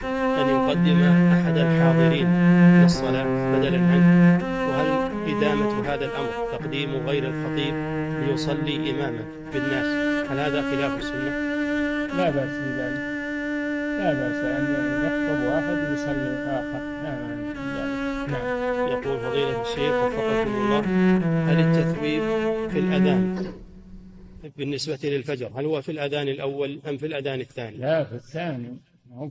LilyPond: \new Staff \with { instrumentName = "cello" } { \time 4/4 \tempo 4 = 82 c'4 f4 e4 f4 | c4 f4 c'4 gis4 | ais4 dis2.~ | dis4 d'4 cis'4 d'4~ |
d'8 cis'16 d'2.~ d'16~ | d'1 | cis'4 b4 ais4 b8 a8 | gis8 fis8 e4 a4 fis4 | }